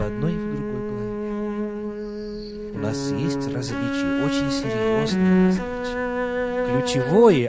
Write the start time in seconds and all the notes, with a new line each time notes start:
0.00 G#3
2.76 C#3
3.71 C#4
4.62 A3
5.10 F#3
5.58 B3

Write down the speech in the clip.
одной, и в другой главе. У нас есть различие, очень серьезное различие. Ключевое